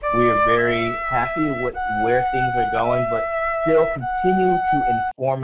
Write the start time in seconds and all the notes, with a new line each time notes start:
0.02 D5
0.57 E5
1.73 F#5
2.83 E5
3.99 F#5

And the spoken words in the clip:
we are very happy with where things are going, but still continue to inform